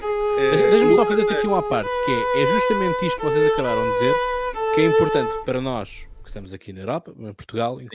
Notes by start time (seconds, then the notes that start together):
0.00 G#4
1.82 B4
3.18 A4
3.63 B4
4.53 A4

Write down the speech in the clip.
é, Deixa-me só fazer aqui uma parte, que é, é justamente isto que vocês acabaram de dizer, que é importante para nós, que estamos aqui na Europa, em Portugal em Sim.